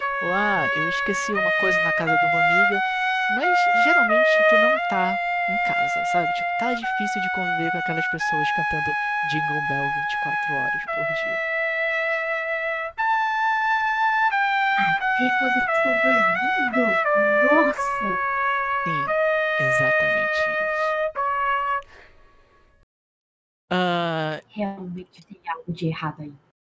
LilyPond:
\new Staff \with { instrumentName = "trumpet" } { \time 4/4 \tempo 4 = 88 cis''2 dis''4 f''4 | fis''4 f''4 dis''4 f''4~ | f''2 fis''2 | gis''1 |
e''2. a''4~ | a''4 g''4 fis''4 e''4 | fis''8 e''8 d''4 cis''2 | dis''2. cis''4 | }